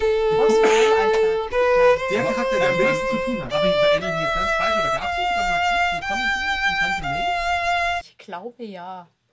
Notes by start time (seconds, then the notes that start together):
0.00 A4
1.51 B4
1.96 C5
3.50 D5
4.00 E5
5.00 F5
6.00 G5
7.02 F5